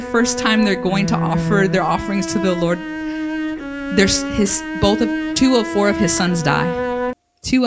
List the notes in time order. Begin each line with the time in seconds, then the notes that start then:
0.00 B3
0.89 E3
1.76 E4
2.67 D#4
3.59 C#4
4.46 D#4
5.35 E4
6.27 B3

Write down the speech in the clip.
first time they're going to offer their offerings to the Lord, there's his both of two of four of his sons die. Two